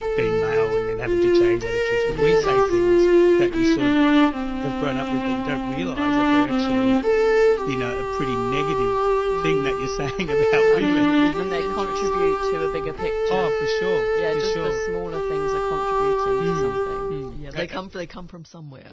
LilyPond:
\new Staff \with { instrumentName = "viola" } { \time 4/4 \tempo 4 = 111 a'2 f'4 ais'4 | a'8 g'8 f'4. e'8 d'4 | c'2. d'4 | c'4 a'4 g'2~ |
g'2. a'4 | d'4 g'2. | a'1 | g'1 | }